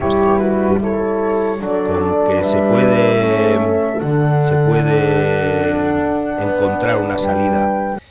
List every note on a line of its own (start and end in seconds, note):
0.00 1.61 G3
0.00 0.78 E4
0.00 0.39 G4
0.00 0.38 C#5
0.38 0.78 F#4
0.38 0.78 B4
0.78 1.58 E4
0.78 1.60 A4
0.78 1.63 C#5
1.59 2.41 F#3
1.59 3.16 D4
1.59 2.37 A4
1.59 2.42 D5
2.37 3.21 G3
2.37 3.17 B4
2.37 4.00 E5
3.16 4.01 A3
3.16 3.96 C#4
3.16 6.38 A4
4.00 5.60 D3
4.00 7.99 D4
4.00 7.20 F#5
5.60 6.36 D4
6.36 7.16 B3
6.36 7.99 B4
7.19 7.99 G3
7.19 7.99 G5